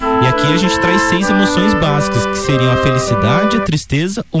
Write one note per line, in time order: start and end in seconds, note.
0.00 1.20 A3
0.00 0.29 C4
0.00 0.60 E4
0.00 0.29 A4
0.29 0.62 D4
0.29 0.60 B4
0.61 1.22 E4
0.61 1.20 A4
0.61 1.19 C5
1.19 1.81 B3
1.19 1.84 D4
1.19 1.51 G4
1.19 2.41 D5
1.54 1.84 A4
1.82 2.43 G3
1.82 3.67 G4
1.82 2.42 B4
2.42 3.06 C4
2.42 3.04 C5
2.49 3.06 D#5
3.05 3.67 G3
3.05 3.67 B4
3.05 3.67 D5